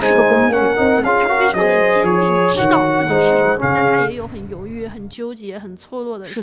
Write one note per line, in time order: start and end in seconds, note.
0.00 0.48 G#3
0.00 0.51 D#4
0.00 0.51 C5
0.00 0.52 G#5
0.48 0.74 A#3
0.48 0.76 C#4
0.48 1.03 A#4
0.48 1.03 F#5
0.76 1.02 C4
0.76 1.01 D#4
1.02 1.53 C#4
1.02 1.28 F4
1.02 1.28 G#4
1.02 1.53 F5
1.28 1.53 F#4
1.28 1.54 A#4
1.53 2.02 F#3
1.53 2.56 G#4
1.53 2.08 C5
1.53 2.04 D#5
2.02 2.53 F3
2.02 2.56 C#5
2.08 3.09 C#5
2.56 3.08 D#3
2.56 3.07 F#4
2.56 3.60 F#5
3.08 3.59 G#3
3.08 3.57 D#4
3.08 3.60 C5
3.57 4.13 C#3
3.57 4.08 C#4
3.57 4.12 G#4
3.57 4.12 F5